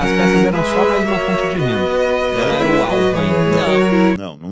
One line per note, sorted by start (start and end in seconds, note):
0.00 0.52 F#3
0.00 0.51 C#4
0.00 0.51 A#4
0.00 0.51 F#5
0.51 1.02 G#3
0.51 1.05 G#4
0.51 1.04 B4
0.51 1.58 E5
1.02 1.54 A#3
1.02 2.59 F#4
1.02 1.57 C#5
1.57 2.34 B3
1.57 3.64 B4
1.57 2.59 D#5
2.34 2.59 A#3
2.59 2.85 G#3
2.59 2.85 E4
2.59 2.85 E5
2.88 3.13 F#3
2.88 3.14 F#4
2.88 3.14 D#5
3.13 3.65 E3
3.13 3.65 G#4
3.13 4.16 C#5
3.64 4.16 F#3
3.64 3.91 F#4
3.64 4.16 A#4
3.91 4.16 E4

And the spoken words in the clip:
a- as peças eram só mais uma fonte de renda. Não É. era o alvo ainda. Não, Não, não.